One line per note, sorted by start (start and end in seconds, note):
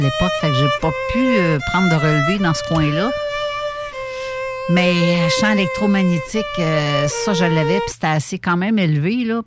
0.00 0.39 D#5
0.39 0.79 D5
0.80 1.59 C5
1.59 1.97 F5
1.97 2.36 E5
2.38 3.92 D5
3.92 6.29 C5
6.34 7.10 D5
7.10 7.89 A#4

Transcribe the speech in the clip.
l'époque, fait que j'ai pas pu euh, prendre de relevé dans ce coin-là. Mais euh, champ électromagnétique, euh, ça, je l'avais, puis c'était assez quand même élevé, là,